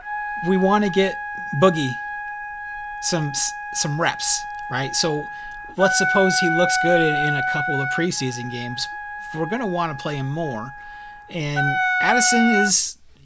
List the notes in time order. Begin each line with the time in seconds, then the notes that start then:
0.00 G#5
5.78 F#5
8.09 G#5
11.55 F#5